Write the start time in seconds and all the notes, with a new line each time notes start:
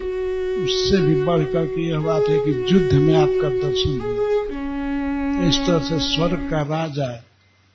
0.00 F#4
2.00 G#4
2.50 F#4
4.00 G#4
4.49 C#4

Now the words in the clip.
उससे भी बढ़कर के यह बात है कि युद्ध में आपका दर्शन हुआ। इस तरह से स्वर्ग का राजा